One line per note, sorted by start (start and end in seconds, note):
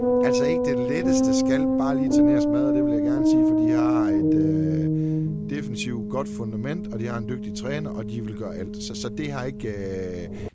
0.00 1.02 B3
1.02 2.07 C4
2.09 3.14 D4
3.15 4.19 D#4
4.19 5.24 D#3
5.24 10.48 G#3